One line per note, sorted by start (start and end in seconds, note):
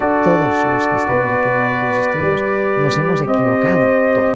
0.00 1.07 D4
0.00 2.17 F#4
0.00 1.07 A4
0.00 3.26 D5
1.07 2.18 B3
1.07 3.25 B4
2.17 3.26 G3
2.17 4.34 G4
3.26 4.34 C4
3.26 4.34 C5
3.26 4.34 D#5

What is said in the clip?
todos los que estamos aquí en Madrid, los estudios, nos hemos equivocado. Todos.